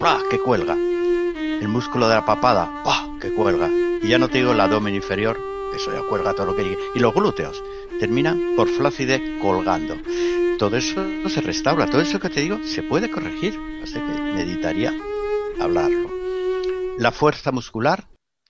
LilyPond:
\new Staff \with { instrumentName = "viola" } { \time 4/4 \tempo 4 = 112 g'4 f'4. dis'8 d'4~ | d'2 f'4. e'8 | d'4 g'2.~ | g'2~ g'8. f'4~ f'16~ |
f'8. dis'2 f'4 dis'16~ | dis'4.~ dis'16 d'4 dis'4~ dis'16~ | dis'2 d'4 dis'4 | gis'4 f'4 fis'2 | }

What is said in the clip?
que cuelga. El músculo de la papada, ¡pah! que cuelga. Y ya no te digo el abdomen inferior, que eso ya cuelga todo lo que llegue. Y los glúteos terminan por flacidez colgando. Todo eso se restaura. Todo eso que te digo se puede corregir. Pasa que necesitaría hablarlo. La fuerza muscular